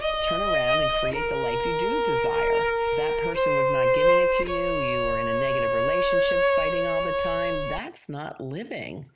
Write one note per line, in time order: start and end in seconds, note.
0.00 1.11 D#5
1.13 3.34 A#4
3.34 4.45 C5
4.47 7.79 C#5